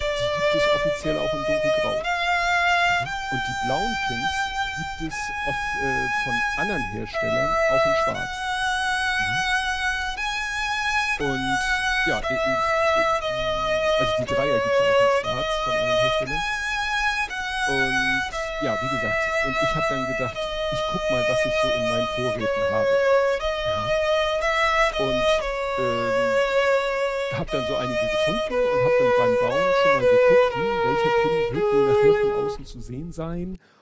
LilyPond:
\new Staff \with { instrumentName = "violin" } { \time 4/4 \tempo 4 = 59 d''4 dis''4 f''4 g''4~ | g''4 gis''2 e''4 | fis''2 gis''4 fis''4 | e''4 dis''4 cis''4 dis''4 |
gis''4 fis''4 e''2 | dis''2 cis''4 dis''4 | e''8 dis''8 cis''2 dis''4 | b'4 cis''8 b'8 ais'4 gis'4 | }